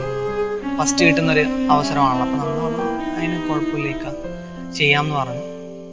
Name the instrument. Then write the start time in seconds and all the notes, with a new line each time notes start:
viola
0.00 G#4
0.62 C#4
1.20 C4
1.80 C#4
2.10 C4
2.41 A#3
2.99 D#4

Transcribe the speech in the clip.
ഫസ്റ്റ് കിട്ടുന്നൊരു അവസരമാണല്ലോ. അപ്പോൾ നമ്മൾ പറഞ്ഞു അതിന് കുഴപ്പമില്ലേക്ക ചെയ്യാമെന്ന് പറഞ്ഞു.